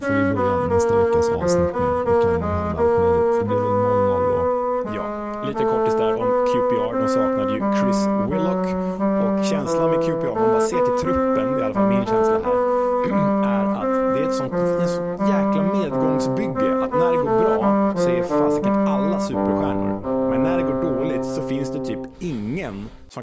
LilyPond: \new Staff \with { instrumentName = "bassoon" } { \time 4/4 \tempo 4 = 87 cis'8 b8 ais4 f8 b8 ais8 gis8 | ais4 b2 gis4 | a4 b4 c'4 g4 | fis4 g4 e4 a8 b8 |
c'4 g8 a8 b4 g4 | c'4 f4 g4 c4 | c'8 b8 a8 g8 f8 d8 g4 | g,4 c2. | }